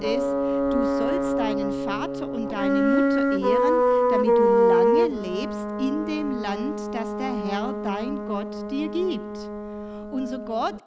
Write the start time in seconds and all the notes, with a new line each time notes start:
0.00 C#3
2.54 C#4
3.41 B3
4.24 A#3
5.08 G#3